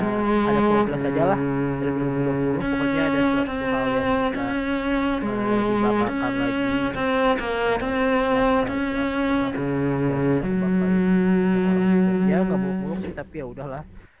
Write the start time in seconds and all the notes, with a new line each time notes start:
0.00 G#3
0.87 C#3
2.60 C#4
3.46 C4
4.34 C#4
5.21 G#3
6.07 C#4
6.94 C4
7.39 A#3
7.80 C4
8.67 C#4
9.56 C#3
10.42 F#3